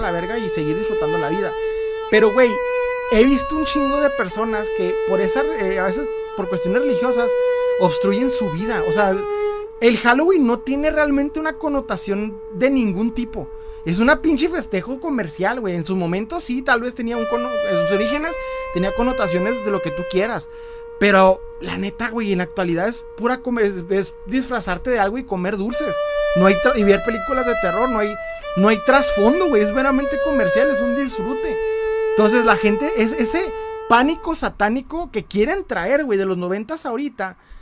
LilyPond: \new Staff \with { instrumentName = "violin" } { \time 4/4 \tempo 4 = 56 a'2 b'4 cis''4 | a'2 b'2 | a'8 gis'8 a'2.~ | a'1 |
d''4 c''2 ais'4~ | ais'1 | d''4 e''4. d''4. | cis''4 a'2. | }